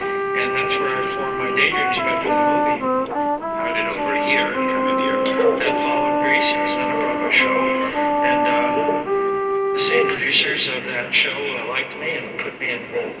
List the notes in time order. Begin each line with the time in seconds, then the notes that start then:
0.00 G4
1.71 F#4
1.97 E4
2.26 D4
2.79 C4
3.14 D4
3.39 E4
3.95 D4
4.52 C4
5.63 D4
7.37 C4
7.92 D4
9.05 G4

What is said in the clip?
and that's where I formed my daydreams about doing the movie. How did over here come into your life? That followed Grease. It was another Broadway show, and uh, the same producers of that show uh, liked me and put me in the